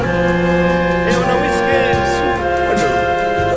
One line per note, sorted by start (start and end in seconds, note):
0.00 1.22 F3
0.00 3.54 F4
0.00 1.21 C5
0.00 1.18 G#5
1.21 2.38 A#3
1.21 2.38 C#5
1.21 2.37 G5
2.37 3.54 G#3
2.37 3.54 C5
2.37 3.54 F5